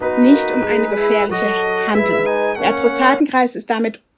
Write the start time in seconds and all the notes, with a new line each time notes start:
0.00 B3 D#4 F#4 B4
0.31 A#3
0.62 G#3 G#4
0.97 E4
1.28 F#3 F#4 A4 D#5
1.91 G#3 E4 B4 E5
2.25 D#4 G#5
2.55 A#3 C#4 C#5 F#5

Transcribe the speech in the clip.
nicht um eine gefährliche Handlung. Der Adressatenkreis ist damit